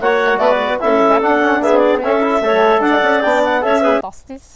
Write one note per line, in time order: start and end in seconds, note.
0.00 0.38 A#3
0.00 0.80 F#4
0.00 0.40 C#5
0.00 0.37 F#5
0.37 0.79 B3
0.37 0.80 B4
0.37 0.77 D5
0.80 1.21 C#4
0.80 1.20 E4
0.80 1.61 A4
0.80 1.20 E5
1.20 1.40 D4
1.20 2.02 D4
1.20 1.62 F#5
1.40 1.60 C#4
1.61 2.02 B3
1.61 2.01 G#4
1.61 1.77 E5
1.77 1.97 D5
2.02 2.40 C#4
2.02 2.21 C#4
2.02 2.44 A4
2.02 2.81 E5
2.21 2.41 E4
2.40 2.79 A3
2.40 3.23 A4
2.40 2.82 C#5
2.79 2.99 D4
2.79 3.63 D5
2.79 3.21 F#5
3.03 3.23 C#4
3.21 3.64 B3
3.21 3.61 D4
3.21 3.41 G5
3.44 3.63 F#5
3.61 4.01 C#4
3.61 3.81 A4
3.61 3.80 C#5
3.61 4.01 E5
3.80 4.01 G#4
3.80 4.00 B4